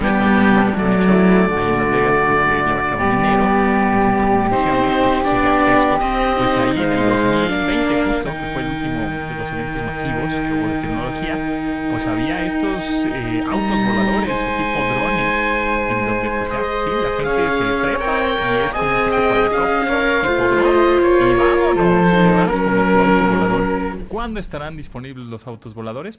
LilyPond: <<
  \new Staff \with { instrumentName = "oboe" } { \time 4/4 \tempo 4 = 80 g'4 d''2.~ | d''2 c''4 d''4 | dis''4 f''2 g''4~ | g''1~ |
g''2 ais''4 gis''4~ | gis''2 dis''4 f''4 | g''4 gis''8 g''8 f''4. dis''8 | cis''4 c''4 ais'2 | }
  \new Staff \with { instrumentName = "flute" } { \time 4/4 d'4. e'8 fis'2 | g'1~ | g'4 c''4 ais'2~ | ais'1~ |
ais'2. c''4~ | c''2. cis''4~ | cis''4 dis''4. cis''8 c''4~ | c''8 ais'8 a'4 ais'2 | }
  \new Staff \with { instrumentName = "viola" } { \time 4/4 b4 a2. | b2 dis'4 d'4 | c'8 dis'4. d'4 dis'4~ | dis'1~ |
dis'1~ | dis'2 gis'2 | ais'4 gis'4. ais'8 f'4~ | f'4. dis'8 cis'2 | }
  \new Staff \with { instrumentName = "cello" } { \time 4/4 g4 fis4 d2 | g2 c'4 b4 | c'4 gis4 ais4 dis4~ | dis1 |
dis'2 g4 gis4~ | gis2. cis'4 | c'8 ais8 c'4 cis'4 a4 | ais4 f4 fis2 | }
>>